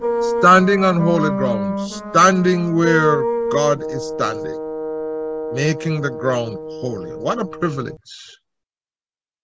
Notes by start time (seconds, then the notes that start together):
0.00 A#3
0.50 G#3
0.97 G3
1.88 G#3
2.81 A#3
3.75 D#3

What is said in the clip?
standing on holy ground, standing where God is standing, making the ground holy. What a privilege.